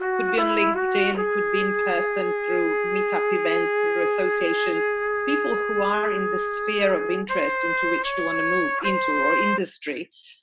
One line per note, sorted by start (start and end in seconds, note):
0.00 0.37 F#4
0.37 0.75 E4
0.75 1.13 F#4
1.16 7.29 G#4
7.29 8.03 C5
8.03 8.80 C#5
8.84 9.58 C5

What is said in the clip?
Could be on LinkedIn, could be in person through meetup events, through associations, people who are in the sphere of interest into which you want to move into or industry.